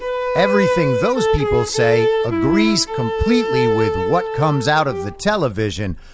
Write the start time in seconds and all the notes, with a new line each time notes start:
0.00 B4
1.14 A4
1.39 G#4
1.73 A4
2.30 E4
2.86 A4
4.84 G4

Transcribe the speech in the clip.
Everything those people say agrees completely with what comes out of the television,